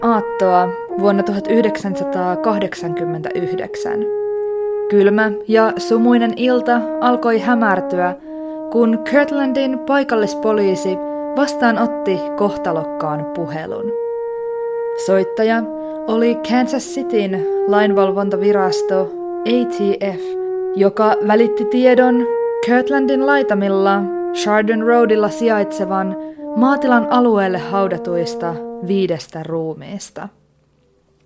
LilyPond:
\new Staff \with { instrumentName = "horn" } { \time 4/4 \tempo 4 = 66 ais'4 f'8 dis'8 cis'8 dis'8 f'8 fis'8 | gis'2 f'4 dis'4 | cis'4 dis'2 d'4~ | d'2. ais'4~ |
ais'4 dis'4. f'8 g'4 | gis'4 f'4 fis'4 gis'4 | ais'4 gis'4 f'4 dis'4~ | dis'4 d'4 ais2 | }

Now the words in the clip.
aattoa vuonna 1989. Kylmä ja sumuinen ilta alkoi hämärtyä, kun Kirtlandin paikallispoliisi vastaanotti kohtalokkaan puhelun. Soittaja oli Kansas Cityn lainvalvontavirasto ATF, joka välitti tiedon Kirtlandin laitamilla Chardon Roadilla sijaitsevan maatilan alueelle haudatuista viidestä ruumiista.